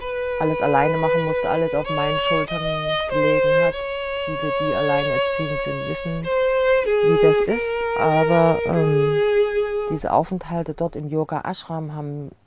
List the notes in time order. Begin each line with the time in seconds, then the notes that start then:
0.00 B4
1.84 C#5
2.47 D#5
3.09 C5
3.72 C#5
6.24 C5
6.85 G#4
7.48 A#4
8.73 G#4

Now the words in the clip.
alles alleine machen musste, alles auf meinen Schultern gelegen hat, Viele, die alleinerziehend sind, wissen, wie das ist. Aber ähm, diese Aufenthalte dort im Yoga Ashram haben